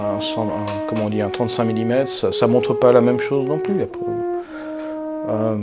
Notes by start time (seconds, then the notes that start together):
0.00 D#4
1.09 F#4
2.23 G#4
3.32 F#4
3.89 F4
4.45 D#4